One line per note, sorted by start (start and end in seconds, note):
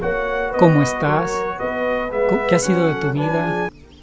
0.00 0.54 A#3
0.00 2.10 F#4
0.00 0.48 C#5
0.00 0.53 F#5
0.48 1.05 B3
0.48 1.01 B4
0.48 1.05 D#5
1.02 1.58 F#3
1.02 1.55 A#4
1.02 1.58 C#5
1.55 2.10 B3
1.55 2.87 B4
1.55 2.11 D#5
2.10 2.63 G#3
2.10 2.62 B3
2.10 2.61 E5
2.61 3.41 F#3
2.61 3.14 C#4
2.61 3.14 F#5
2.90 3.16 A4
3.16 3.69 D4
3.16 3.42 B4
3.16 3.69 G#5
3.41 3.68 F3
3.41 3.69 G#4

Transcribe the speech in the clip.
¿Cómo estás? ¿Qué ha sido de tu vida?